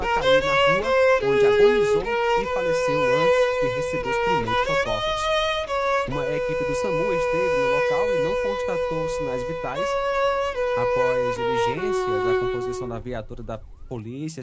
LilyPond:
\new Staff \with { instrumentName = "violin" } { \time 4/4 \tempo 4 = 148 ais'8 c''8 cis''4 c''4 gis'4~ | gis'4 ais'4 b'2~ | b'2 ais'4 b'8 cis''8 | dis''2 cis''4 b'4~ |
b'1~ | b'1 | cis''2 b'2 | ais'4 fis'2. | }